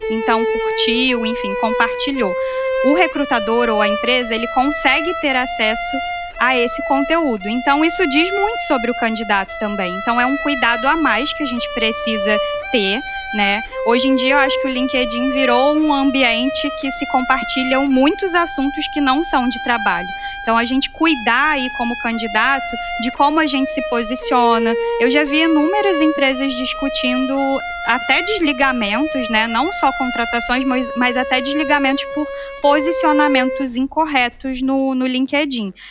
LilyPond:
\new Staff \with { instrumentName = "violin" } { \time 4/4 \tempo 4 = 57 a'4 b'4 c''4 d''4 | e''4 f''4 e''4 f''4~ | f''4 e''2 d''4 | g''4 c''4 d''4 dis''4 |
f''4 g''2. | gis''4 f''4 dis''4 ais'4 | cis''4 dis''4 f''4 dis''4 | f''4 cis''2 c''4 | }